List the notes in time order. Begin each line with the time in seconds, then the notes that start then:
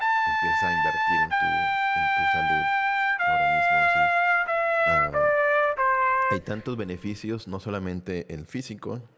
0.00 A5
1.30 G5
3.19 F5
4.47 E5
5.13 D5
5.77 C5